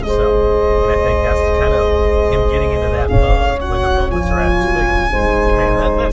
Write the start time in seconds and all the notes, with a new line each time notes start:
0.00 G#3 G#4 D#5
0.07 C5
3.08 C#4 C#5 F5
3.60 F#4 F#5
4.10 F3 F4 G#5
4.59 F#3
5.10 G#3 D#4 C5